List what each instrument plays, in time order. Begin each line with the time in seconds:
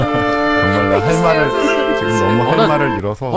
0.00 bassoon D4, clarinet A4, oboe D5, flute F5
1.00 bassoon A3, oboe C5
1.52 clarinet G4, flute E5
2.00 clarinet F4, flute A5
2.50 clarinet E4